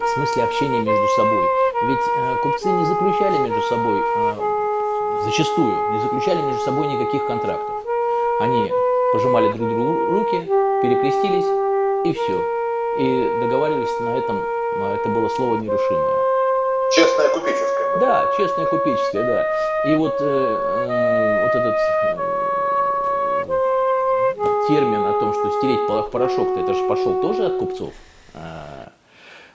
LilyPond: \new Staff \with { instrumentName = "saxophone" } { \time 4/4 \tempo 4 = 69 ais'4 c''4 ais'4 gis'4 | ais'4 gis'2.~ | gis'4 ais'4 b'4 ais'4 | g'2 ais'2~ |
ais'2 c''2 | cis''2 dis''4 cis''4 | dis''4. cis''4. c''4 | gis'2 fis'2 | }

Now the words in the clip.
смысле общения между собой. Ведь купцы не заключали между собой, зачастую, не заключали между собой никаких контрактов. Они пожимали друг другу руки, перекрестились и все. И договаривались на этом, это было слово нерушимое. Честное купеческое. Да, честное купеческое, да. И вот, э, вот этот э, термин о том, что стереть порошок-то, это же пошел тоже от купцов. А,